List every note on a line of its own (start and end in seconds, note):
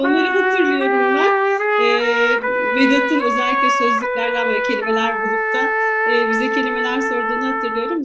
0.03 0.80 F#4
0.80 1.59 G4
1.59 1.99 G#4
2.00 2.40 A#4
2.42 3.20 B4
3.20 4.00 C#5
4.01 4.81 B4
4.81 8.01 A4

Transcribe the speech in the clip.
Onları hatırlıyorum ben. E, Vedat'ın özellikle sözlüklerden böyle kelimeler bulup da e, bize kelimeler sorduğunu hatırlıyorum.